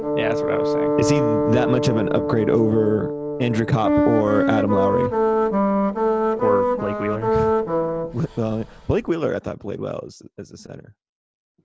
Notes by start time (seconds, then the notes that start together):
0.00 D3
3.82 D4
4.24 C#4
4.67 B3
5.10 A3
5.50 G3
5.94 A3
6.38 B3
6.76 G#3
7.20 A3
7.66 E3